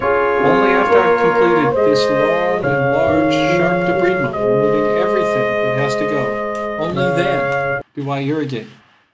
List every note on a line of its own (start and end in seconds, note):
0.00 0.42 C#4
0.00 1.74 F4
0.00 0.88 G#4
0.00 1.74 C#5
0.43 0.87 C4
0.88 1.75 A#3
0.88 1.71 A#4
1.71 2.62 G#3
1.71 7.82 G#4
1.71 2.58 C5
1.71 2.62 D#5
2.60 3.06 C#3
2.60 4.34 C#5
2.60 4.32 F5
3.07 3.48 D#3
3.48 3.91 F3
3.93 4.34 F#3
4.32 6.92 G#3
4.32 6.94 C5
4.32 6.93 D#5
6.92 7.79 C#3
6.92 7.81 C#5
6.92 7.82 F5